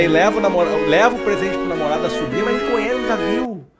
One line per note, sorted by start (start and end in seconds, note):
0.00 1.14 G#3
0.00 0.29 B3
0.00 0.58 D#4
0.00 0.28 G#4
0.29 0.57 C#4
0.29 0.57 A#4
0.57 1.15 D#4
0.57 1.15 G#4
0.57 1.14 B4
1.14 1.72 A#3
1.14 1.73 C#4
1.14 2.30 F#4
1.14 1.72 C#5
1.73 2.31 A3
1.73 2.59 B3
1.73 2.31 D#5
2.30 2.59 G#3
2.30 2.88 G#4
2.30 2.88 E5
2.59 2.87 A#3
2.59 2.88 C#4
2.87 3.44 B3
2.87 3.18 D#4
2.87 3.15 F#4
2.87 3.45 D#5
3.15 3.45 E4
3.15 3.44 G#4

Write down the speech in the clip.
daí leva o, namora... leva o presente pro namorado da sobrinha, mas nem conhece, nunca viu.